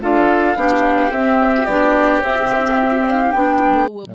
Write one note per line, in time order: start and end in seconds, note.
0.00 0.56 D4
0.00 0.55 F4
0.00 0.57 A4
0.00 1.12 F5
0.55 1.10 B3
0.55 1.11 D4
0.55 3.88 G4
1.10 1.66 C4
1.10 1.67 C4
1.10 1.65 E5
1.65 2.21 B3
1.65 2.22 D4
1.65 2.20 D5
2.21 3.32 C4
2.21 3.33 C4
2.21 3.06 E5
3.08 3.31 F5
3.31 3.88 B3
3.31 3.88 D4
3.31 3.87 G5